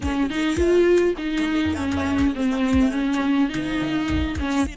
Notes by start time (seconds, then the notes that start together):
0.01 C#4
0.29 D#4
0.56 F4
1.17 D#4
1.76 C#4
2.35 C4
2.91 C#4
3.49 D#4
4.39 C#4